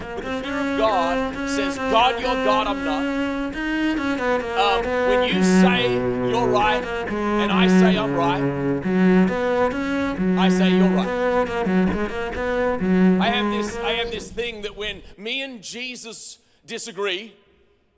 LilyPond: \new Staff \with { instrumentName = "cello" } { \time 4/4 \tempo 4 = 136 ais8 c'8 cis'4 c'4 cis'4 | c'8 ais8 c'4 cis'2 | dis'4 cis'8 b8 ais4 b4 | fis4 b,2 b8 ais8 |
gis4 fis4 cis2 | fis4 b4 cis'4 fis4~ | fis4 b4 ais8 fis8 gis8 ais8 | b4 fis4 gis4 ais4 | }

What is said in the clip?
But the fear of God says, God, you're God, I'm not. Um, when you say you're right and I say I'm right, I say you're right. I have this, I have this thing that when me and Jesus disagree,